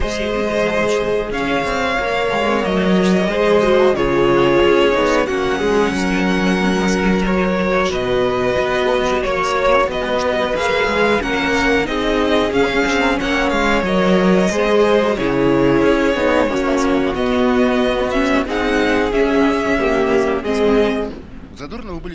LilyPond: <<
  \new Staff \with { instrumentName = "violin" } { \time 4/4 \tempo 4 = 91 dis''2 f''2 | dis''2 cis''2 | fis''2. cis''4 | dis''2 cis''4 dis''4 |
f''4 fis''4 dis''4 f''4 | fis''8 f''8 dis''2 cis''4~ | cis''2 dis''4. e''8 | fis''4 e''2 dis''4 | }
  \new Staff \with { instrumentName = "violin" } { \time 4/4 c''2 cis''2~ | cis''4 c''4 gis'2 | fis'8 gis'8 ais'2. | b'2 cis''4 b'4~ |
b'4 ais'4 gis'2 | cis''2 c''4 gis'4~ | gis'4 fis'2. | gis'2 g'4 gis'4 | }
  \new Staff \with { instrumentName = "viola" } { \time 4/4 gis'2. ais'4~ | ais'4 gis'8 fis'8 f'4. dis'8 | cis'2. fis'4~ | fis'1 |
gis'4 cis'4 dis'4 cis'4~ | cis'4 ais'4 gis'4 e'4~ | e'8 dis'8 cis'4 b4. cis'8 | dis'4 cis'4 ais4 c'4 | }
  \new Staff \with { instrumentName = "cello" } { \time 4/4 gis2 cis'8 c'8 ais8 gis8 | fis4 gis4 cis4 cis'8 b8 | ais8 gis8 fis2. | b,4 b4 ais4 b4 |
ais8 gis8 ais4 c'4 cis'8 c'8 | ais8 gis8 fis4 gis4 cis4 | cis'8 b8 ais4 b2 | c'4 cis'2 gis4 | }
>>